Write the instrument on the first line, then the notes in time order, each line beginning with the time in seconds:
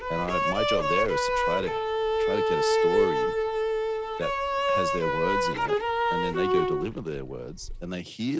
violin
0.00 B4
0.29 C#5
0.54 D5
0.81 C#5
1.08 B4
1.66 A4
4.20 C#5
5.00 B4
5.56 A#4
5.68 G#4
5.80 A#4
6.33 F#4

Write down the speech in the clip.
And I, my job there is to try to try to get a story has their words in it and then they go deliver their words and they hear